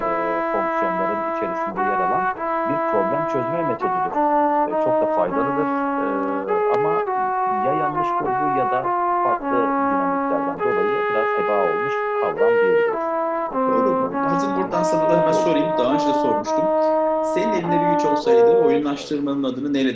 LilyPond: \new Staff \with { instrumentName = "trombone" } { \time 4/4 \tempo 4 = 102 e'2. fis'4 | e'2~ e'8 fis'8 d'4 | dis'4 cis'2 gis'4 | fis'4. f'8 fis'4 f'4 |
cis'2 gis'2~ | gis'4 ais'4 e'4 c'4 | cis'4 dis'2 d'4 | dis'2 d'4 ais4 | }